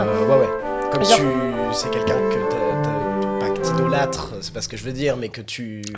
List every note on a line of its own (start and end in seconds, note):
0.00 0.61 A3
0.00 0.60 E4
0.00 0.59 A4
0.00 0.64 C5
0.60 1.20 B3
0.60 1.19 D4
0.60 1.81 G4
0.60 1.22 D5
1.21 1.51 C4
1.21 1.52 E5
1.51 1.81 B3
1.51 1.80 D4
1.51 1.81 D5
1.80 2.11 A3
1.80 2.39 E4
1.80 3.00 A4
1.80 3.00 C5
2.11 2.40 G3
2.40 2.69 F#3
2.40 3.59 D4
2.69 2.99 D3
3.00 3.59 G3
3.00 4.19 G4
3.00 3.58 B4
3.58 4.20 E3
3.58 4.20 C4
3.58 4.17 C5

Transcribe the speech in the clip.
euh, ouais, ouais. Comme Genre- tu. C'est quelqu'un que t'as- t'as- pas que t'idolâtres, c'est pas ce que je veux dire, mais que tu